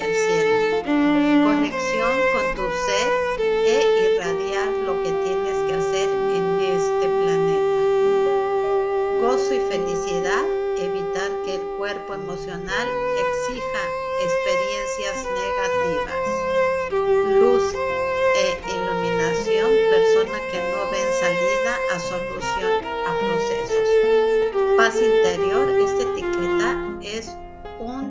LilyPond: \new Staff \with { instrumentName = "violin" } { \time 4/4 \tempo 4 = 71 a'4 d'4 c''4 b'4 | a'4 g'2.~ | g'1~ | g'2. b'4 |
c''2 b'4 c''4 | g'4 c''4 ais'4 a'4 | c''2~ c''8 ais'16 a'16 ais'4 | a'4 g'8 a'8 g'4 f'4 | }